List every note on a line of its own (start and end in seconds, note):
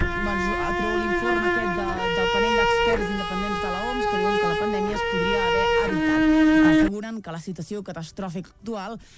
0.00 1.96 F4
1.97 2.95 A#4
2.96 4.93 G#4
4.93 5.88 A#4
5.88 6.87 D#4